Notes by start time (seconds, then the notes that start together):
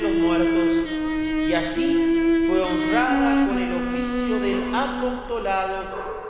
0.00 E4
0.85 D#4
1.75 E4
2.63 D#4
3.07 C#4
3.49 B3